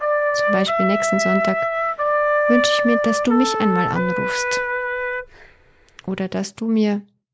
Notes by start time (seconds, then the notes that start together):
0.00 D5
0.66 E5
1.98 D5
3.29 A4
3.94 B4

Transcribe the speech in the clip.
Zum Beispiel nächsten Sonntag wünsche ich mir, dass du mich einmal anrufst oder dass du mir